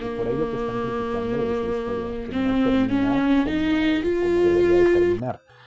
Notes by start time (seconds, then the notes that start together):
0.00 A#3
2.32 C4
2.89 C#4
3.46 D#4
4.03 F4